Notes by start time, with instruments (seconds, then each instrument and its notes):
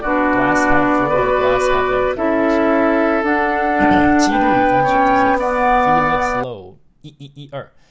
0.00 bassoon B3, clarinet D4, oboe F#4, flute D5
1.09 clarinet F#4, oboe B4
2.15 bassoon C#4, clarinet E4, oboe A4, flute E5
3.23 bassoon D4, clarinet D4, flute F#5
4.30 bassoon B3, oboe B4, flute G5
4.83 clarinet C#4, oboe C#5
5.38 clarinet B3, oboe D5, flute F#5